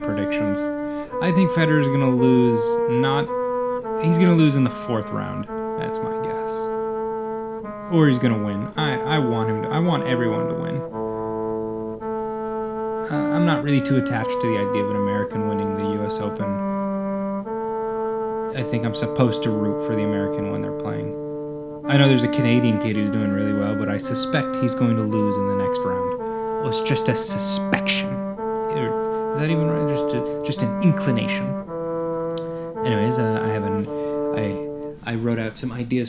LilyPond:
\new Staff \with { instrumentName = "bassoon" } { \time 4/4 \tempo 4 = 55 d'4 b4 ais4 b8 a8 | gis4 a2 gis4 | a4 e4 a,4 a4 | d'8 cis'8 b4 a4 g4 |
a4 d2. | d'4 cis'4 c'4 b4 | a4 g4 a4 d4 | g4 e4 a4 d4 | }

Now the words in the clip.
predictions. I think Federer is going to lose not he's going to lose in the fourth round. That's my guess. Or he's to win. I I want him to I want everyone to win. Uh, I'm not really too attached to the idea of an American winning the US Open. I think I'm supposed to root for the American when they're playing. I know there's a Canadian kid who's doing really well, but I suspect he's going to lose in the next round. Oh, it's just a suspicion. Is that even right? Just a, just an inclination. Anyways, uh, I have an I I wrote out some ideas